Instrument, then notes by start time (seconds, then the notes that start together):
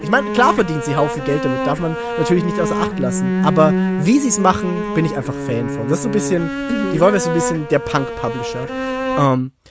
cello
0.00 G#3
0.60 A#3
1.17 C4
1.77 A#3
2.34 G#3
2.91 F#3
4.05 G#3
5.23 C#3
6.37 C#4
6.98 B3
7.55 A#3
8.67 C4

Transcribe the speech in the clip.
Ich meine, klar verdient sie Haufen Geld damit, darf man natürlich nicht außer Acht lassen. Aber wie sie es machen, bin ich einfach Fan von. Das ist so ein bisschen, die Volvo ist so ein bisschen der Punk-Publisher. Ähm,